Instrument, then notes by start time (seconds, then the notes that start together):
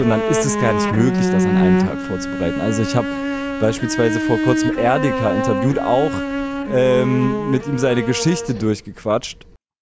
cello
0.00 A3
0.45 G#3
0.96 F#3
1.87 C#4
3.78 D#4
4.74 C4
5.72 C#4
6.66 G#3
7.60 A#3